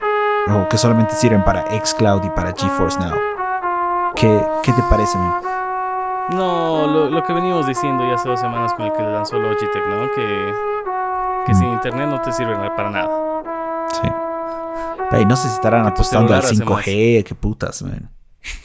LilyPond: \new Staff \with { instrumentName = "trombone" } { \time 4/4 \tempo 4 = 116 gis'4 dis'2.~ | dis'4 cis'4 gis'8 fis'8 f'4 | dis'4 f'4. fis'4.~ | fis'4 cis'8. fis'4~ fis'16 f'4 |
fis'8 f'8 dis'4 gis'2~ | gis'4 fis'2 e'4~ | e'4 dis'4 e'2~ | e'4 fis'2. | }